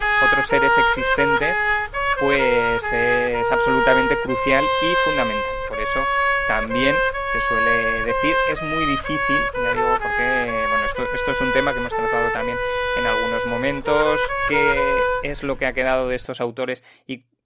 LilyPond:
\new Staff \with { instrumentName = "oboe" } { \time 4/4 \tempo 4 = 126 gis'4 ais'4 c''8 ais'8 gis'4 | cis''8 c''8 ais'4 gis'4 ais'4~ | ais'4 c''2. | cis''2 c''4 cis''4~ |
cis''4 c''4 dis''4 cis''4 | b'8 a'8 gis'4 cis''4 b'4~ | b'4 a'4 b'2~ | b'4 ais'8 b'8 cis''8 ais'8 b'4 | }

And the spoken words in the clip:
otros seres existentes, pues es absolutamente crucial y fundamental. Por eso también se suele decir, es muy difícil, ya digo, porque, bueno, esto, esto es un tema que hemos tratado también en algunos momentos, qué es lo que ha quedado de estos autores y